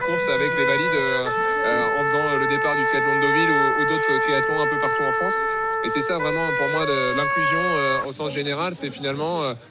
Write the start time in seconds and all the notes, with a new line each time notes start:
0.00 B4
1.24 A4
6.18 B4
6.79 C#5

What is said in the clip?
course avec les valides en faisant le départ du triathlon de Deauville ou, d'autres triathlons un peu partout en France. Et c'est ça vraiment pour moi l'inclusion au sens général, c'est finalement